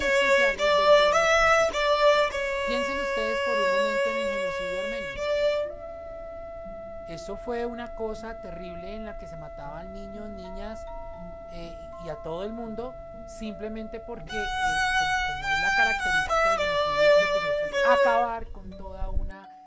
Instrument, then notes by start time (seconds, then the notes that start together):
violin
0.00 C#5
0.58 D5
1.12 E5
1.73 D5
2.31 C#5
5.16 D5
5.69 E5
14.29 F#5
15.42 G5
15.99 F#5
16.29 E5
16.57 D5
17.72 C#5